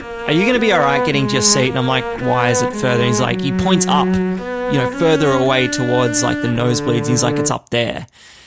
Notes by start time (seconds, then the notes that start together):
0.00 A#3
0.57 B3
1.11 G#3
1.64 A#3
2.19 B3
2.72 G#3
3.29 F#3
4.38 B3
4.92 C#4
5.46 D4
6.55 D3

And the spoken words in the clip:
are you going to be all right getting to your seat? And I'm like, why is it further? And he's like, he points up, you know, further away towards like the nosebleeds. And he's like, it's up there.